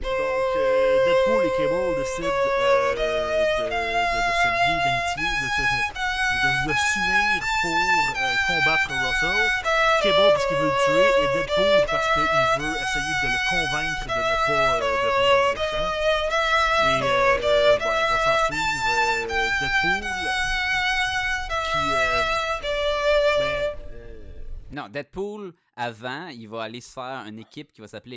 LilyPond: \new Staff \with { instrumentName = "violin" } { \time 4/4 \tempo 4 = 81 c''2. cis''4 | dis''4 f''2 gis''4 | fis''4 gis''4 a''4 g''4 | fis''4 e''8 d''8 cis''4. d''8 |
e''4 fis''2 e''4 | cis''4 dis''4 e''4 cis''8 d''8 | e''4 a''4 g''4 fis''4~ | fis''4 e''4. d''4. | }